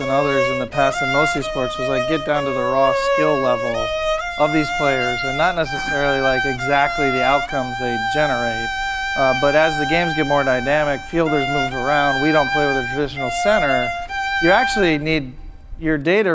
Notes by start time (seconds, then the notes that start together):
0.00 C#5
0.72 D#5
0.92 F5
1.41 D#5
2.33 C#5
3.74 D#5
4.20 F5
5.64 G5
6.58 F5
7.48 G5
11.25 F5
11.70 G5
13.15 F5
14.08 G5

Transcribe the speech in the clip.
and others in the past in most of these sports, was like get down to the raw skill level of these players and not necessarily like exactly the outcomes they generate. Uh, but as the games get more dynamic, fielders move around, we don't play with a traditional center, you actually need your data